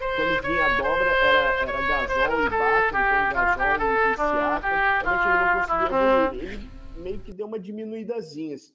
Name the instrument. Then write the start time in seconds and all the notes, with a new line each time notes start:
oboe
0.00 C5
0.43 C#5
0.83 C5
1.66 C#5
2.08 C5
2.28 A#4
2.50 A4
2.92 G4
3.34 F4
3.58 G4
3.78 A4
4.17 D4
4.62 G4
5.04 F4
5.67 E4
5.90 C4